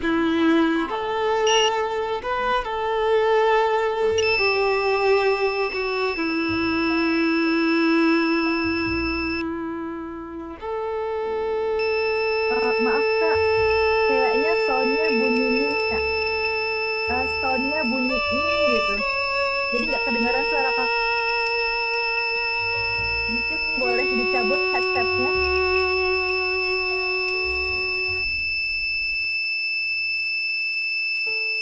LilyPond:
\new Staff \with { instrumentName = "violin" } { \time 4/4 \tempo 4 = 68 e'4 a'4. b'8 a'4~ | a'4 g'4. fis'8 e'4~ | e'1 | a'1~ |
a'1~ | a'8 d''4 cis''4 ais'4.~ | ais'2. fis'4~ | fis'1 | }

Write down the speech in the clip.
Kamu nakal kamu Uh, maaf kak. Kayaknya soundnya bunyi nih kak. Uh, soundnya bunyi nih gitu. Jadi nggak kedengaran suara kak. Mungkin boleh dicabut headsetnya